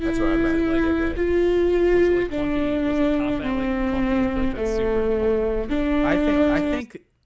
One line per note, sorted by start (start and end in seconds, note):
0.00 1.13 E4
1.16 2.29 F4
2.30 3.42 D4
3.42 4.55 C4
4.56 5.69 A3
5.69 6.81 D4